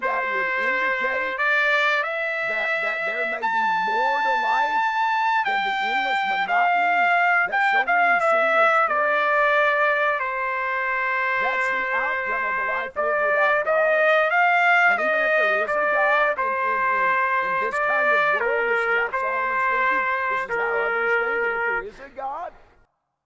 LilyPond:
\new Staff \with { instrumentName = "trumpet" } { \time 4/4 \tempo 4 = 88 c''2 d''4 e''4~ | e''4 a''2. | g''4. f''4. g''8 f''8 | e''4 d''2 c''4~ |
c''2. d''4 | dis''4 f''4 dis''4 d''4 | c''2 d''4 ais'4 | c''2 ais'2 | }